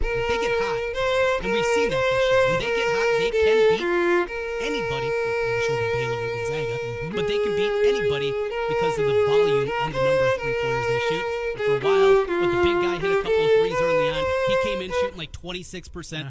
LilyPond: \new Staff \with { instrumentName = "violin" } { \time 4/4 \tempo 4 = 127 ais'2 c''4 ais'4 | c''4. ais'4. a'4 | f'4 ais'2.~ | ais'2. gis'4~ |
gis'2 ais'4 gis'4~ | gis'8 ais'8 c''4 ais'2~ | ais'8 gis'8 g'4 f'4. g'8 | a'4 b'4 c''4. b'8 | }